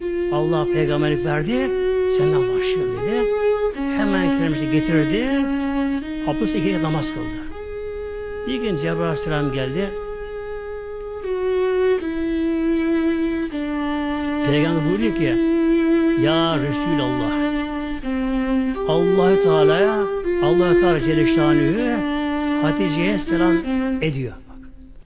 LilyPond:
\new Staff \with { instrumentName = "viola" } { \time 4/4 \tempo 4 = 80 f'2 fis'2 | gis'4 cis'4 dis'4 cis'4 | dis'2 gis'2~ | gis'2. fis'4 |
e'2 d'2 | e'2 d'2 | c'4 g'2 f'4 | e'4 d'2 e'8 c'8 | }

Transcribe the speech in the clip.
Allah peygamberlik verdi senden başlıyorum dedi. Hemen kerimesi getirdi. Abdest iki namaz kıldı. Bir gün Cebrail Aleyhisselam geldi. Peygamber buyuruyor ki Ya Resulallah Allahü Teala'ya Allah Teala Celle Şanühü Hatice'ye selam ediyor. Bak.